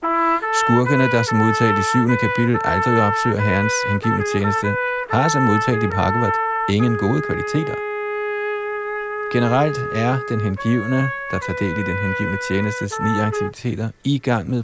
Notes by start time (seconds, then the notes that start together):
0.02 E4
0.41 A4
0.84 B4
1.27 A4
2.07 B4
2.53 A4
3.38 B4
4.02 A4
4.19 G#4
4.42 A4
4.63 B4
5.09 A4
5.71 G#4
5.89 A4
6.78 G#4
10.56 C#5
11.41 B4
12.90 A4
13.31 G#4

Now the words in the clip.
Skurkene, der som udtalt i syvende kapitel aldrig opsøger herrens hengivne tjeneste, har som udtalt i Bhagavad ingen gode kvaliteter. Generelt er den hengivne, der tager del i den hengivne tjenestes ni aktiviteter, i gang med